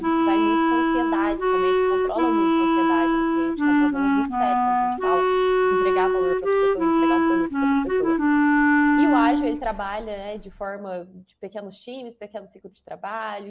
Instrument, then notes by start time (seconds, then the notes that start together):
clarinet
0.00 E4
1.37 F#4
2.15 E4
3.56 D4
3.91 C#4
4.28 B3
4.98 F#4
6.42 G4
6.76 E4
7.49 C#4
7.86 F#4
8.02 E4
8.18 D4